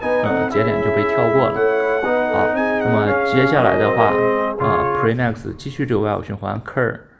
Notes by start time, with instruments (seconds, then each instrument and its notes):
0.00 tuba B3, trombone D#4, horn B4, trumpet G#5
0.24 tuba C4, horn A4, trumpet F#5
0.50 tuba C#4, trombone E4, horn G#4, trumpet E5
1.27 tuba G#3
1.54 tuba A3, horn C#5, trumpet F#5
2.03 tuba B3, trombone D#4, horn B4
2.27 horn A4
2.53 tuba C4, horn G#4, trumpet G#5
2.80 trumpet F#5
3.04 tuba C#4, trombone C#4, trumpet F5
3.55 tuba F#3, horn A#4, trumpet D#5
3.85 trombone C4
3.95 trombone A#3
4.05 tuba G#3, trombone C4, horn G#4
4.59 tuba C#3, trombone F4, trumpet C#5